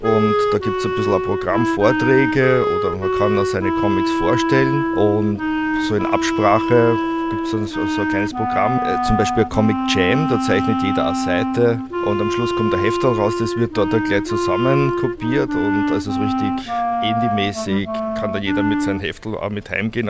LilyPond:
\new Staff \with { instrumentName = "clarinet" } { \time 4/4 \tempo 4 = 101 gis'4 fis'4. e'8 dis'4 | gis'4 fis'4 e'2~ | e'4 dis'4 e'2~ | e'4 dis'4 b2 |
c'1 | f'2. dis'4 | f'4. dis'8 d'4 c'4 | ais4. a16 g16 a4 d'4 | }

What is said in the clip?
und da gibt es ein bisschen ein Programm, Vorträge oder man kann da seine Comics vorstellen. Und so in Absprache gibt es so, so ein kleines Programm, äh, zum Beispiel Comic Jam, da zeichnet jeder eine Seite. Und am Schluss kommt der Heftel raus, das wird dort gleich zusammen kopiert. Und also so richtig Indie-mäßig kann dann jeder mit seinem Heftel auch mit heimgehen.